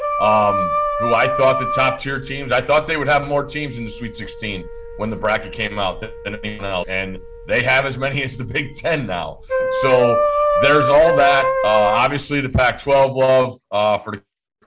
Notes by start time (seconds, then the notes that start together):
0.00 D5
1.98 A#4
9.50 C5
9.98 D5
11.03 C5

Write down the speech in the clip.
um, who I thought the top tier teams, I thought they would have more teams in the Sweet 16 when the bracket came out than anyone else. And they have as many as the Big 10 now. So there's all that. Uh, obviously, the Pac 12 love uh, for the